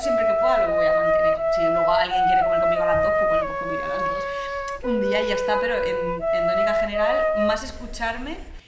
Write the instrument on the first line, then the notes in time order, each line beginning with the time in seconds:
flute
0.00 E5
0.66 D#5
1.36 E5
2.08 F#5
2.41 E5
2.75 D#5
3.41 C#5
4.82 B4
6.19 E5
6.91 D#5